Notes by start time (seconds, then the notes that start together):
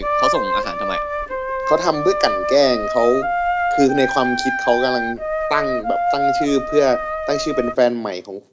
0.01 D5
0.33 C5
0.63 D5
1.28 C5
1.92 D5
2.58 D#5
3.21 F5
3.87 G5
5.17 D#5
5.82 F5
6.45 D#5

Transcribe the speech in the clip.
เขาส่งอาหารทำไมเขาทำเพื่อกลั่นแกล้งเขาคือในความคิดเขากำลังตั้งแบบตั้งชื่อเพื่อตั้งชื่อเป็นแฟนใหม่ของ